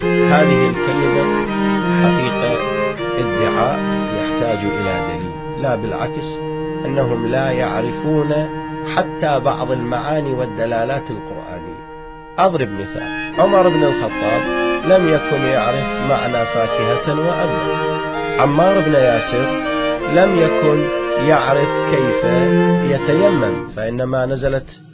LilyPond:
<<
  \new Staff \with { instrumentName = "violin" } { \time 4/4 \tempo 4 = 81 c''4 ais'4 dis''2 | d''4 dis''4 f''4 g''4~ | g''1~ | g''1~ |
g''4. gis''8 ais''4 gis''4 | g''4 f''4. dis''4.~ | dis''8 f''8 g''2 f''8 dis''8 | d''4 c''2 ais'4 | }
  \new Staff \with { instrumentName = "violin" } { \time 4/4 gis'8 g'8 f'4 ais'4. c''8 | ais'1~ | ais'1~ | ais'1~ |
ais'2. c''8 d''8 | dis''2 d''4 ais'4~ | ais'4 dis''4. d''8 c''4~ | c''8 ais'4. a'4 f'4 | }
  \new Staff \with { instrumentName = "viola" } { \time 4/4 f'8 dis'8 d'4 dis'8 f'8 g'4 | f'4 dis'4. d'8 dis'4~ | dis'1~ | dis'1~ |
dis'2 f'4 dis'8 f'8 | g'8 dis'8 c''4 ais'8 gis'8 g'4~ | g'8 gis'8 ais'4 dis'4 f'4~ | f'4 g'4 f'8. dis'16 d'4 | }
  \new Staff \with { instrumentName = "cello" } { \time 4/4 f4 ais8 gis8 g8 f8 g16 dis16 gis8 | ais8 gis8 g8 dis8 ais4 dis4~ | dis1~ | dis1~ |
dis4 dis'4 d'4 c'4 | ais4 gis4 ais4 dis4~ | dis4 dis'8 d'8 c'8 ais8 a4 | ais4 dis4 f4 ais,4 | }
>>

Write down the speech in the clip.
هذه الكلمة حقيقة ادعاء يحتاج إلى دليل لا بالعكس أنهم لا يعرفون حتى بعض المعاني والدلالات القرآنية. أضرب مثال. عمر بن الخطاب لم يكن يعرف معنى فاكهة وأبا. عمار بن ياسر لم يكن يعرف كيف يتيمم فإنما نزلت